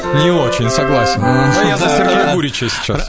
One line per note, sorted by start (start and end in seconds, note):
0.00 0.60 F3
0.00 0.58 F4
0.00 0.31 A4
0.00 0.30 C5
0.31 0.60 B4
0.31 0.61 D5
0.58 1.19 C4
0.58 1.17 G4
0.58 1.20 C5
0.58 0.88 E5
0.88 1.17 F5
1.19 1.77 B3
1.19 1.76 D4
1.19 1.77 G4
1.19 1.78 G5
1.76 2.32 A3
1.76 2.32 C4
1.76 2.32 A4
1.76 2.32 F5